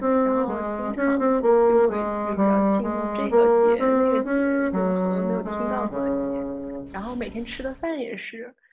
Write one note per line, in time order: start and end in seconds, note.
0.00 0.46 C4
0.46 0.94 G#3
0.96 1.18 C#4
1.18 1.42 C4
1.42 1.89 A#3
1.89 2.36 G#3
2.36 2.82 G3
2.82 3.29 G#3
3.30 3.77 A#3
3.78 4.24 C4
4.24 4.71 C#4
4.72 5.43 F#3
5.44 5.90 G#3
5.90 6.84 C#3